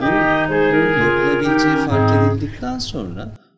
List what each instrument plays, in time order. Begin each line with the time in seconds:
0.00 tuba D#3, clarinet D#4 D#5, oboe G4
0.48 tuba G#3, oboe G#4, clarinet C5
0.72 clarinet A#4
0.96 tuba C#3, clarinet F4
1.42 tuba D#3, clarinet D#4, oboe G4
1.65 clarinet C#4
1.87 tuba G#2, clarinet C4 G#4, oboe D#4